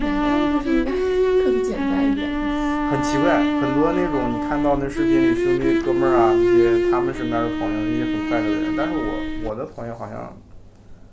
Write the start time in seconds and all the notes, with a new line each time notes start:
0.00 D4
0.65 E4
0.87 F#4
1.76 C#4
2.16 D4
4.95 E4
5.36 F4
5.62 E4
5.83 F4
7.14 D#4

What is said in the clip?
男嗯生不是应该更简单一点吗？很奇怪，很多那种你看到那视频里兄弟哥们儿啊，那些他们身边的朋友，那些很快乐的人，但是我我的朋友好像